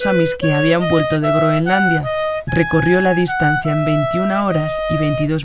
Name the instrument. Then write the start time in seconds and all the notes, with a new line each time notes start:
clarinet
0.00 B4
0.41 C#5
0.79 D#5
1.22 E5
1.65 F#5
2.02 D#5
2.46 G#5
3.26 F#5
3.63 E5
4.47 D#5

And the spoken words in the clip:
samis que habían vuelto de Groenlandia, recorrió la distancia en 21 horas y 22